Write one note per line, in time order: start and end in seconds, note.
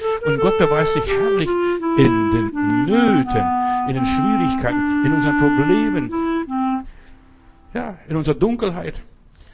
0.00 0.18 A4
0.21 0.37 A#4
0.37 1.06 A4
1.06 1.42 G4
1.43 1.79 F4
1.79 2.50 E4
2.51 2.87 D4
2.87 3.23 C4
3.23 3.92 B3
3.92 4.64 C4
4.68 6.08 D4
6.08 6.44 E4
6.46 6.81 C4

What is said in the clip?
Und Gott beweist sich herrlich in den Nöten, in den Schwierigkeiten, in unseren Problemen, ja, in unserer Dunkelheit.